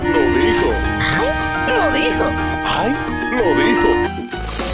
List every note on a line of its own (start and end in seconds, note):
0.00 0.68 D4
0.00 0.69 F4
0.00 4.07 A#4
0.00 0.69 A#5
0.69 3.43 D#4
0.69 3.08 G5
3.10 3.41 G#5
3.41 4.07 D4
3.41 4.07 F4
3.41 4.07 A#5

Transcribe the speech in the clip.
Lo dijo. ¡Ay! Lo dijo. ¡Ay! Lo dijo.